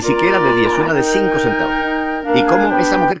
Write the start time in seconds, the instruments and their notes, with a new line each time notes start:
0.00 bassoon A#3, clarinet F4, oboe D5, flute A#5
0.90 bassoon D#3, clarinet D#4, oboe A#4, flute G5
1.79 bassoon D#4
2.22 bassoon A#3, clarinet D4, flute F5
2.45 oboe G#4
2.69 bassoon B3, oboe G4, flute G5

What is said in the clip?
siquiera de 10, Ajá. una de 5 centavos. Y como esa mujer